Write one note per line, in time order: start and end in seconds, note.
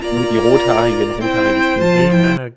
0.00 1.18 A#3
0.00 1.19 F4
0.00 1.20 D5
0.00 1.20 A#5
1.18 1.78 C4
1.18 1.78 E4
1.18 2.37 C5
1.18 1.80 G5
1.78 2.37 F3
1.78 2.08 F4
1.78 2.10 A5
2.11 2.37 E4
2.11 2.37 G5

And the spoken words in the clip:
dass nur die Rothaarige ein rothaariges Kind Nee, haben? nein, nein,